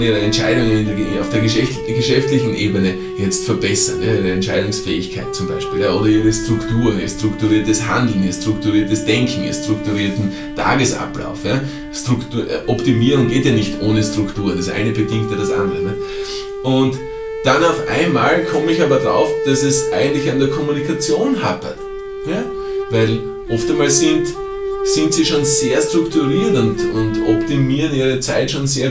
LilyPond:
\new Staff \with { instrumentName = "viola" } { \time 4/4 \tempo 4 = 69 e'4 d'4 a'4 fis'4~ | fis'2 g'4 e'4 | d'1~ | d'2~ d'8 f'4 d'8~ |
d'8 g'2. a'8~ | a'1~ | a'4 g'2 f'4 | g'4 a'4 g'8. f'16 e'4 | }